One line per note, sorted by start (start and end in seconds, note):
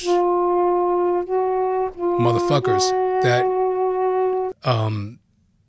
0.00 1.24 F4
1.24 1.89 F#4
1.94 2.58 F4
2.58 4.52 F#4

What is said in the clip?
motherfuckers that um